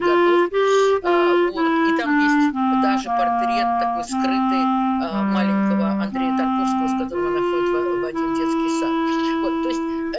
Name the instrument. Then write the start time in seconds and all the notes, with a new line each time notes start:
clarinet
0.00 F4
0.50 G4
1.02 F4
1.53 E4
2.02 D4
2.51 C4
3.04 A#3
4.09 C4
5.08 G3
6.11 C4
7.10 F4
8.11 E4